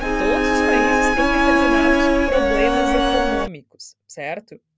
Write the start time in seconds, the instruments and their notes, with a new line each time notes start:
0.00 cello C4, viola D#4, violin G#4 G#5
1.15 cello C#4, viola E4, violin C#5
2.32 cello A#3, viola C#4, violin F#5